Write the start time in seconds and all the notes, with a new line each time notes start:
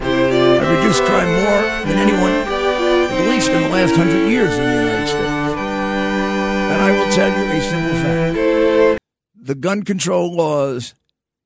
0.00 C3 E4 G4 C5
0.30 F4 D5
0.60 C4 G4 C5 E5
0.91 B3
1.22 A3 A4 F#5
1.82 G3 D4 B4 G5
2.15 A3 C5
2.45 B3 G4 D5
2.77 F4
3.09 C4 D#4 C5
3.71 C#4 E4 A#4
4.03 A4
4.32 D4 F#5
4.98 D3
5.53 G3 B4 G5
7.73 E3 E4
8.33 A3 A4 C5